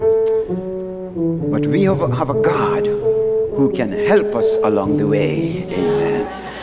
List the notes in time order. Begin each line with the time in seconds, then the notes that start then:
0.00 A3
0.48 F#3
1.15 E3
1.39 D3
1.88 C#3
2.05 B2
2.32 A3
2.52 G#3
3.01 A3
3.50 G#3
3.70 F#3
3.92 G#3
4.37 A3
4.84 D3
5.33 E3
5.52 F#3
5.76 G#3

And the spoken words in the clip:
But we have a, have a God who can help us along the way. Amen.